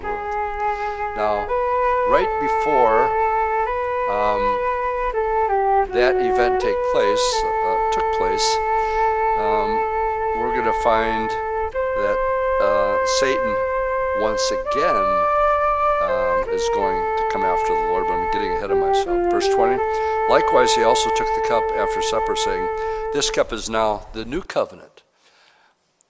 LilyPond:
\new Staff \with { instrumentName = "flute" } { \time 4/4 \tempo 4 = 82 gis'2 b'4 a'4~ | a'4 b'2 a'8 g'8 | fis'4 b'4 a'2~ | a'1 |
c''1 | d''2 c''8 ais'8 a'4~ | a'4. g'8 f'8 g'8 a'4~ | a'1 | }